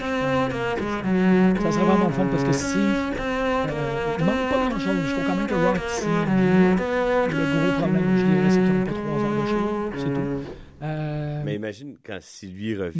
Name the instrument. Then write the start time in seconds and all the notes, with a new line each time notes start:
cello
0.00 C4
0.51 A#3
0.79 G#3
1.03 F#3
1.57 G#3
2.09 C#3
2.60 C#4
3.18 C4
3.69 A#3
4.19 C4
4.71 C#4
5.49 B3
5.76 A#3
6.01 G#3
6.26 F#3
6.78 B3
7.31 C#4
7.82 F#3
8.87 G#3
9.92 C#3